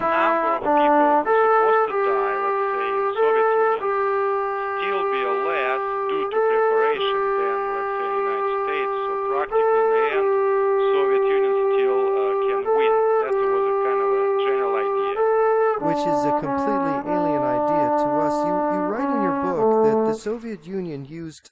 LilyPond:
\new Staff \with { instrumentName = "trombone" } { \time 4/4 \tempo 4 = 95 e'4 d'4 a'4 g'4~ | g'4 a'4 g'2~ | g'2 a'4 g'4~ | g'2. a'4 |
g'1 | a'4 g'2. | a'4 d'4 cis'4 d'4~ | d'2 cis'4 a4 | }